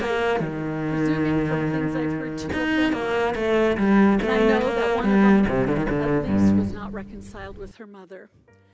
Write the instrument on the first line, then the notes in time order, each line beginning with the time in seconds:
cello
0.00 A#3
0.40 D#3
2.53 D#4
2.92 A#3
3.35 A3
3.77 G3
4.22 A3
4.61 A#3
5.03 G3
5.48 C3
5.67 D3
5.76 D#3
5.89 D3
6.26 G2